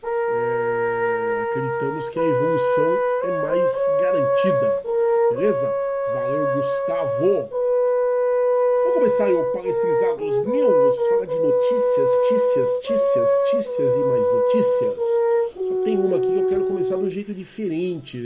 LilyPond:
\new Staff \with { instrumentName = "horn" } { \time 4/4 \tempo 4 = 112 ais'1 | b'2 cis''8 c''8 cis''4~ | cis''4 ais'4 cis''2~ | cis''2 b'2~ |
b'2 ais'4 gis'8 b'8~ | b'8 ais'8 b'2. | cis''4. b'2~ b'8 | ais'4 fis'2. | }